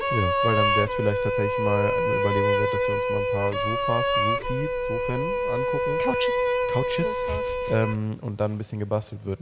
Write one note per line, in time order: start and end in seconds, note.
0.00 0.87 C#5
0.87 3.51 B4
3.52 4.40 C#5
4.42 7.95 B4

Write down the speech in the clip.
Ja. Weil dann wäre es vielleicht tatsächlich mal eine Überlegung wert, dass wir uns mal ein paar Sofas, Sofi, Sofen angucken. Couches. Couches. Ähm, und dann ein bisschen gebastelt wird.